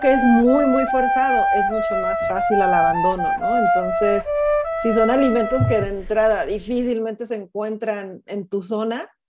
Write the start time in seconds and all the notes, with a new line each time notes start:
0.00 G5
0.45 E5
0.87 G5
1.70 E5
2.33 F5
2.50 G5
2.93 A5
3.17 G5
3.39 F5
3.80 E5
4.24 D5
4.63 E5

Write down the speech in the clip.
que es muy, muy forzado es mucho más fácil al abandono, ¿no? Entonces, si son alimentos que de entrada difícilmente se encuentran en tu zona,